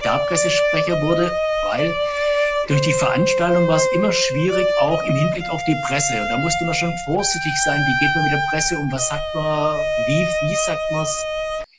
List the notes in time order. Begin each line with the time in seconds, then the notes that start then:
0.00 D5
0.88 D#5
1.77 D5
2.68 C5
4.47 D5
4.90 D#5
5.40 F5
7.18 G5
8.97 D#5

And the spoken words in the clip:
da Pressesprecher wurde, weil durch die Veranstaltung war es immer schwierig, auch im Hinblick auf die Presse. Und da musste man schon vorsichtig sein, wie geht man mit der Presse um, was sagt man, wie, wie sagt man es.